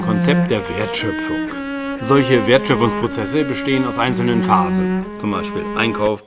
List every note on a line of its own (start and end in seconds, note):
0.00 0.49 F3
0.49 0.98 A#3
0.98 1.49 D#4
1.51 1.99 C#4
1.99 2.50 C4
2.54 3.05 G#3
3.05 4.07 C#4
4.07 5.03 F#3
5.03 6.05 G#3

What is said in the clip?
Konzept der Wertschöpfung. Solche Wertschöpfungsprozesse bestehen aus einzelnen Phasen, zum Beispiel Einkauf,